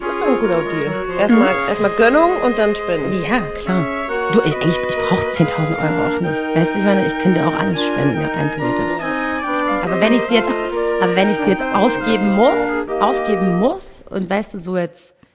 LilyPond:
<<
  \new Staff \with { instrumentName = "trumpet" } { \time 4/4 \tempo 4 = 140 cis''2. f''4 | dis''1~ | dis''8 e''4 fis''4 dis''4.~ | dis''8 f''2 g''4.~ |
g''2 gis''4 g''8 gis''8 | ais''4 gis''4 g''8 f''8 dis''4 | f''8 dis''8 d''4 g''2 | f''2 dis''2 | }
  \new Staff \with { instrumentName = "viola" } { \time 4/4 gis'4 ais'4. c''8 cis''4 | c''1~ | c''8 cis''2 b'4.~ | b'4. ais'2~ ais'8~ |
ais'1~ | ais'4 dis''4 d''4 c''4~ | c''4 ais'2 c''4~ | c''4 ais'8 gis'8 g'2 | }
  \new Staff \with { instrumentName = "clarinet" } { \time 4/4 f'2 fis'4 gis'4~ | gis'1~ | gis'4. fis'2~ fis'8~ | fis'8 gis'4 d'4 dis'4.~ |
dis'2 f'4 dis'4 | f'4 dis'4 d'4 g'4 | f'2 dis'2~ | dis'4 d'4 ais2 | }
  \new Staff \with { instrumentName = "bassoon" } { \time 4/4 cis'8 c'8 ais8 gis8 fis8 f8 dis8 cis8 | gis1~ | gis8 cis'4 ais4 b4 ais8~ | ais8 gis4 ais4 dis4.~ |
dis4 dis'4 d'4 dis'4 | d'4 c'4 b4 c'8 ais8 | a4 ais4 dis'8 d'8 c'8 ais8 | gis4 ais4 dis2 | }
>>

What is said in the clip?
Das ist doch ein guter Deal. Erstmal, erstmal Gönnung und dann Spenden. ja, klar. Du, ich, eigentlich, ich brauche 10.000 Euro auch nicht. Weißt du, ich meine, ich könnte auch alles spenden, ja, rein theoretisch. Ich brauche Aber wenn ich sie jetzt, aber wenn ich sie jetzt brauchst ausgeben muss, ausgeben muss und weißt du, so jetzt,